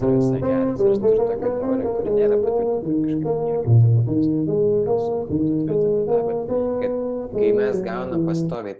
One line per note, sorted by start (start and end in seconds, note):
0.00 0.40 C3
0.41 0.77 C4
0.77 0.98 G3
1.02 1.18 A3
1.18 1.38 A#3
1.41 1.61 B3
1.61 1.82 C4
1.84 2.04 A#3
2.04 2.43 G#3
2.43 2.82 A#3
2.82 3.23 D#3
3.24 3.65 A#3
3.65 4.06 A#2
4.07 4.46 D#3
4.46 4.86 G#3
4.86 5.26 A#3
5.29 5.68 D#3
5.68 6.07 G#3
6.07 6.47 A#3
6.48 7.29 B3
7.33 7.70 G#3
7.70 8.10 F#3
8.10 8.51 E3